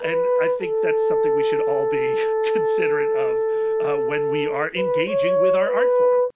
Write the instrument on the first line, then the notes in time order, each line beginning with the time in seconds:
horn
0.00 B4
0.59 A4
4.74 B4
5.06 C#5
5.66 B4